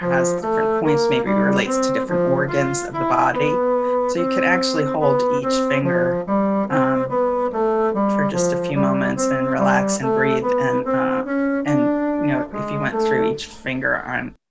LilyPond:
\new Staff \with { instrumentName = "bassoon" } { \time 4/4 \tempo 4 = 144 f4 a4 ais4 g4 | c'4 f4 f'4 e'4 | b2 c'2 | b4 c'4 f4 g4 |
c'4 b4 a4 g4 | f4 g4 c'4 g4 | a4 b4 c'4 cis'4 | d'2 gis4 a4 | }